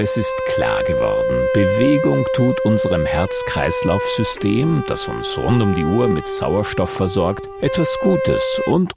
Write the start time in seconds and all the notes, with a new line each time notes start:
0.00 C5
3.26 B4
4.37 G4
7.64 C5